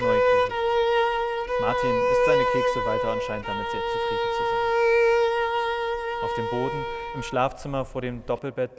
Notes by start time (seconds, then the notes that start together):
0.00 B4
0.49 A#4
1.47 B4
3.42 A#4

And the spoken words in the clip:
neugierig. Martin isst seine Kekse weiter und scheint damit sehr zufrieden zu sein. Auf dem Boden im Schlafzimmer vor dem Doppelbett